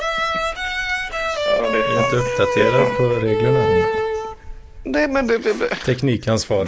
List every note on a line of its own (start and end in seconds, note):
0.00 0.54 E5
0.56 1.10 F#5
1.12 1.36 E5
1.36 1.63 D5
1.64 2.16 C#5
2.16 3.25 B4
3.25 4.33 A4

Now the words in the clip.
Ja, det Jag är är sant. inte uppdaterad på reglerna. Det, men det, det, Teknikansvarig.